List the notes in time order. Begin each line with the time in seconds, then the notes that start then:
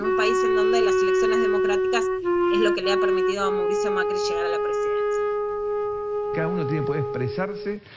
0.00 F#4
2.21 F4
2.80 F#4
3.34 G#4